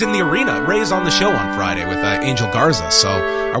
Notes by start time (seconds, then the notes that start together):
0.00 B3 D4 F#4 B4
0.48 A3
0.89 G3 G4
1.78 D4 A4 F#5
2.25 B4
2.66 A3 A4 C#5 E5
3.11 G4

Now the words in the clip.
in the arena. Rey's on the show on Friday with uh, Angel Garza. So are